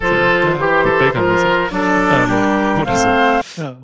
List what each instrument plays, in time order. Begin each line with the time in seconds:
0.00 bassoon F3, clarinet F4, oboe A4, flute C5
0.57 bassoon E3, clarinet G4, oboe G4
0.84 oboe A4
1.14 bassoon F3, clarinet F4, oboe A#4
1.69 bassoon F#3, clarinet D4, oboe A4, flute D5
2.27 bassoon G3, oboe G4, flute A#4
2.84 bassoon A3, clarinet C4, oboe C5, flute F5